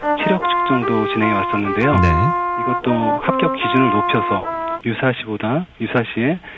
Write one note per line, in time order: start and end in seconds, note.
0.01 0.19 D4
0.19 0.39 D#4
0.41 0.81 F4
0.81 1.21 G4
1.21 1.61 F4
1.64 1.82 G4
1.82 2.82 F4
2.86 3.00 D#4
3.00 3.20 D4
3.24 3.60 C4
3.60 4.40 F4
4.43 4.81 E4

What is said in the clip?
체력 측정도 진행해 왔었는데요. 네. 이것도 합격 기준을 높여서 유사시보다 유사시에